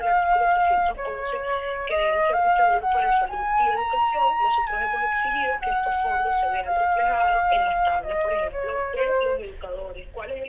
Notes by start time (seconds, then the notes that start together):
0.00 F5
0.96 C#5
1.89 D#5
2.33 F5
2.80 F#5
3.29 G#5
3.75 A#5
4.66 G#5
5.59 F#5
6.65 F5
8.03 D#5
8.52 C#5
8.95 C5